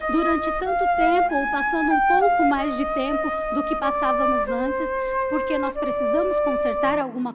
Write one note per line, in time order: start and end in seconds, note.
0.00 0.63 D#5
0.65 1.29 F5
1.29 1.91 G#5
1.91 2.20 G5
2.20 2.52 F5
2.55 3.82 D#5
3.82 4.45 D5
4.46 5.74 C5
5.74 7.02 D5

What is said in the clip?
durante tanto tempo ou passando um pouco mais de tempo do que passávamos antes, porque nós precisamos consertar alguma